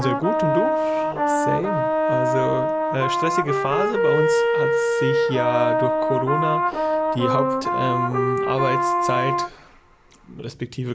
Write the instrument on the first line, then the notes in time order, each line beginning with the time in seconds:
trombone
0.00 C#4
0.22 D#4
1.15 D4
1.63 D#4
2.99 F4
3.47 G4
3.70 G#4
3.94 A#4
5.33 D#4
6.26 F4
6.74 D#4
7.18 C4
7.64 F4
8.13 G4
8.57 F4